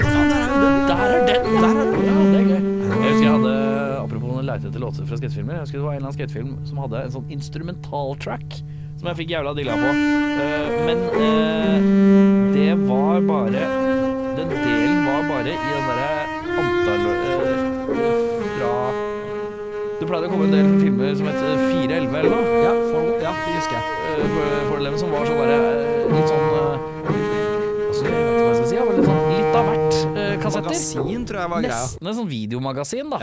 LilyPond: \new Staff \with { instrumentName = "double bass" } { \time 4/4 \tempo 4 = 62 d'8 cis'8 b8 a8 g4 a4 | d1~ | d2 d'4 ais8 a8 | g2 c'4 d'4 |
dis'4 f'4 c'8 ais8 gis4~ | gis4 g4 c'4 ais4 | dis'4 gis4 ais4 dis4 | gis4 ais4 dis2 | }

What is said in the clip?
så, faen, der er jo den! Der er den, ja! Der er den! Ja, det er gøy. Nei, det Jeg husker jeg hadde, apropos å leite etter låter fra skatefilmer, jeg husker det var en eller annen skatefilm som hadde en sånn instrumentaltrack som jeg fikk jævla dilla på. Uh, men uh, det var bare Den delen var bare i den derre antall uh, eh, fra Det pleide å komme en del filmer som het eh, 411 eller noe. Ja, for, ja, de husker jeg. eh, for, for Eleven, som var sånn derre eh, Litt sånn eh, Jeg veit ikke hva jeg skal si. Litt, sånn, litt av hvert eh, kassetter. Magasin, tror jeg var greia. Nesten en sånn videomagasin, da.